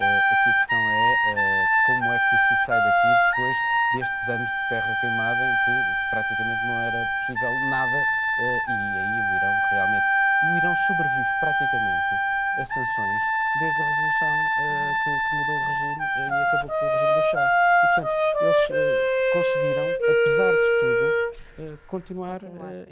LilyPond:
\new Staff \with { instrumentName = "clarinet" } { \time 4/4 \tempo 4 = 90 g''4 ais''4 a''4 g''4 | f''4 ais''4 g''2~ | g''2. a''4~ | a''4 g''2.~ |
g''2. a''4~ | a''1 | g''8 f''8 dis''4 f''4 dis''8 d''8 | c''2 ais'2 | }